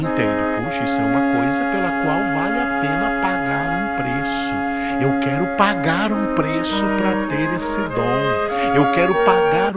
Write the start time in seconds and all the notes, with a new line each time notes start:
0.00 C4 D#4 G#4 D#5
0.61 C#4 F5
1.84 C#3
4.86 C#4
6.07 C4 D#4 D#5
6.68 G3 A#4
6.99 C#5
7.27 G#3 G#4 C5
7.57 A#4 C#5
7.89 G#4 C5 D#5
8.48 C#4 C#5 F5
9.11 A#3 A#4 G5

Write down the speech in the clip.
entende, puxa, isso é uma coisa pela qual vale a pena pagar um preço. Eu quero pagar um preço para ter esse dom. Eu quero pagar